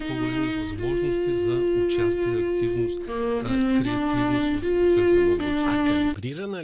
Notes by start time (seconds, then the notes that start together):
0.00 D#4
0.78 F4
3.07 A#3
3.47 C4
3.84 D4
4.62 F4
5.39 D4